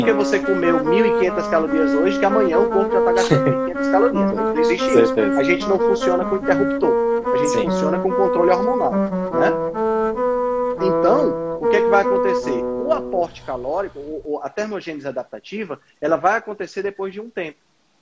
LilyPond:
\new Staff \with { instrumentName = "bassoon" } { \time 4/4 \tempo 4 = 145 cis4 cis'8 c'8 ais4 gis4 | cis'4. c'8 ais8 a8 ais4 | c'4 cis'4 g8 a8 ais8 c'8~ | c'8 cis'4 gis8 ais8 c'8 gis8 cis'8~ |
cis'8 ais4 b4 fis4 b8~ | b4. g8 fis8 e4 a8~ | a8 b4. e2 | ais4 b4 b,2 | }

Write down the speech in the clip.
porque você comeu 1.500 calorias hoje que amanhã o corpo já está gastando 1.500 calorias. Não, não existe Certeza. isso. A gente não funciona com interruptor. A gente Sim. funciona com controle hormonal, né? Então, o que, é que vai acontecer? O aporte calórico, a termogênese adaptativa, ela vai acontecer depois de um tempo.